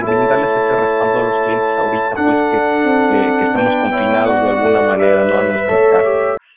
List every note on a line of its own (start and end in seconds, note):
0.00 2.16 A3
0.00 2.12 E4
0.00 2.15 C#5
0.00 2.15 A5
2.15 3.91 D4
2.15 2.84 D4
2.15 3.54 A4
2.15 3.56 F#5
2.84 3.54 C4
3.54 4.60 B3
3.54 3.90 B4
3.54 4.25 G5
3.91 4.26 E4
3.91 4.25 C#5
4.25 4.98 F#4
4.25 5.31 D5
4.25 4.95 F#5
4.61 4.95 A3
4.95 5.66 G3
4.95 5.67 B4
4.95 6.37 E5
5.31 5.49 C#5
5.52 5.67 B4
5.67 6.37 A3
5.67 6.03 A4
5.67 6.37 C#5
6.03 6.37 G4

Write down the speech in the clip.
brindarles ese respaldo a los clientes ahorita, pues que, que, que estamos confinados de alguna manera, ¿no? A nuestras casas.